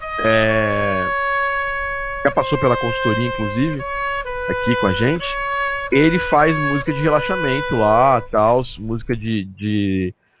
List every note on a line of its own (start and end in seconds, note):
0.00 0.47 D#5
0.47 2.35 C#5
2.35 3.77 C5
3.78 4.24 C#5
4.24 5.19 B4
5.19 5.90 C#5
5.91 6.37 B4
6.37 6.84 C#5
6.86 8.28 B4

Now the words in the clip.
É, já passou pela consultoria, inclusive, aqui com a gente. Ele faz música de relaxamento lá, tal, música de, de